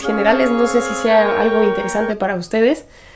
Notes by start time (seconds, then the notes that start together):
0.00 C#4 G#4 C#5 F5
0.55 C4
1.05 A#3 A#4 G5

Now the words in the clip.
generales. No sé si sea algo interesante para ustedes.